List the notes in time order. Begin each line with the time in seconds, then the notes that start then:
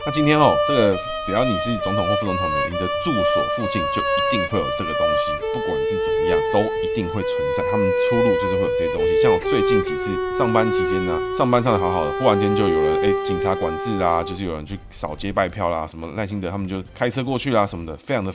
0.00 D5
0.92 D#5
1.80 D5
2.26 C#5
2.72 D5
3.60 C#5
4.50 D5
5.40 A4
7.18 B4
8.96 A4
9.43 G4
9.86 F#4
11.67 G4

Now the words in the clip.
那今天哦，这个只要你是总统或副总统的，你的住所附近就一定会有这个东西，不管是怎么样，都一定会存在。他们出入就是会有这些东西。像我最近几次上班期间呢，上班上的好好的，忽然间就有人哎警察管制啦，就是有人去扫街拜票啦，什么赖清德他们就开车过去啦什么的，非常的。